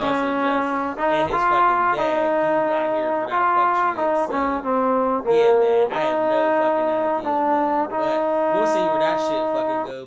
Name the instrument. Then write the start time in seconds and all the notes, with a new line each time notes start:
trombone
0.00 C#4
0.97 D#4
1.32 F4
1.97 D#4
3.30 F4
3.96 D#4
4.30 C#4
4.63 C4
5.23 A#3
5.94 D#4
7.23 D4
7.90 D#4